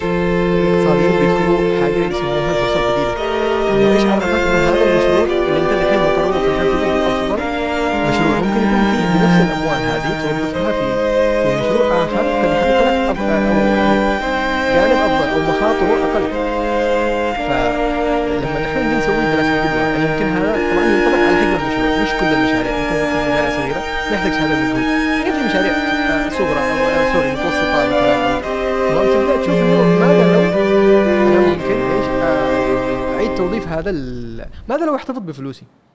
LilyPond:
<<
  \new Staff \with { instrumentName = "violin" } { \time 4/4 \tempo 4 = 57 c''2 d''4 dis''4 | f''8 dis''8 d''4 dis''4 f''4 | g''2 dis''4. f''8~ | f''8 g''2. f''8~ |
f''4. g''2 gis''8~ | gis''8 g''4 gis''4 g''4 gis''8 | g''4 gis''4 g''8 f''8 dis''4 | d''2 c''2 | }
  \new Staff \with { instrumentName = "violin" } { \time 4/4 a'2 ais'2 | c''4 g'2 ais'4~ | ais'2 c''4 b'8 c''8~ | c''8 b'4 c''4 g'4 c''8~ |
c''8 ais'2.~ ais'8~ | ais'1~ | ais'4 c''4 d''4 c''4~ | c''4 b'4 g'2 | }
  \new Staff \with { instrumentName = "viola" } { \time 4/4 f'2. g'4 | f'2 dis'4 d'4 | dis'2.~ dis'8 d'8 | c'8 d'4 dis'2~ dis'8~ |
dis'8 d'4 dis'2 f'8~ | f'8 dis'4 d'4 dis'4.~ | dis'2 d'4 g'4 | gis'4 g'8 f'8 dis'2 | }
  \new Staff \with { instrumentName = "cello" } { \time 4/4 f2 ais4 a8 g8 | a4 b4 c'4 ais8 gis8 | g8 f8 dis4 gis2~ | gis8 g4 c'4 ais4 gis8~ |
gis8 ais4 dis2 d'8~ | d'8 dis'4 ais4 dis'4. | d'4 c'4 b4 c'4 | f4 g4 c2 | }
>>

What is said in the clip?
الاقتصاديين بيذكروا حاجة يسموها الفرصة البديلة. إنه إيش عرفك إنه هذا المشروع اللي أنت دحين مقرر وفرحان فيه هو أفضل مشروع؟ ممكن يكون في بنفس الأموال هذه توظفها في في مشروع آخر قد يحقق لك أف أو يعني جانب أفضل أو مخاطره أقل. فلما نحن نجي نسوي دراسة جدوى يعني يمكن هذا طبعا ينطبق على حجم المشروع مش كل المشاريع يمكن يكون في مشاريع صغيرة ما يحتاج هذا المجهود. لكن في مشاريع آه، صغرى أو آه، سوري متوسطة مثلا أو تمام؟ تبدأ تشوف إنه ماذا لو أنا ممكن إيش آه، أعيد توظيف هذا ماذا لو احتفظ بفلوسي؟